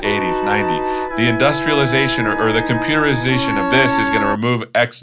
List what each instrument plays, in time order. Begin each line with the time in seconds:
0.00 bassoon D#4, clarinet F#4, oboe B4, flute A5
1.09 bassoon E4, clarinet E4, flute G#5
2.19 bassoon D#4
3.26 bassoon C#4, oboe C#5, flute A5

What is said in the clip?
80s, 90, the industrialization or, or the computerization of this is going to remove X